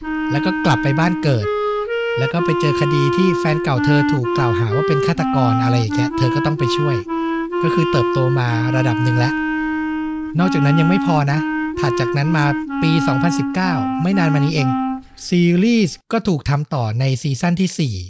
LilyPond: \new Staff \with { instrumentName = "clarinet" } { \time 4/4 \tempo 4 = 128 dis'2. gis'4 | ais'4 f'2. | d'4 f'4 g'4 c'4~ | c'8 d'8 e'4 f'4 e'4 |
f'2 dis'2~ | dis'2 cis'2 | dis'4 f'4 dis'4 cis'4~ | cis'4 c'4 cis'4 c'4 | }